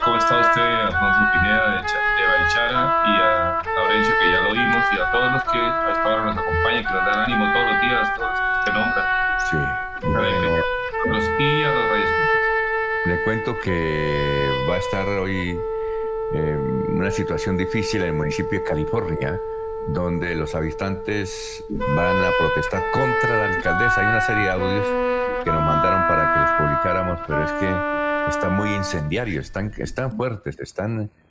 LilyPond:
\new Staff \with { instrumentName = "oboe" } { \time 4/4 \tempo 4 = 66 e'4 fis'4 gis'4 e'4 | a'4 g'8 fis'8 e'4 a'8 fis'8 | g'4 fis'2 b'4 | a'2. b'4~ |
b'4 a'2.~ | a'1 | b'4 a'4 fis'4 b4 | e'2 d'2 | }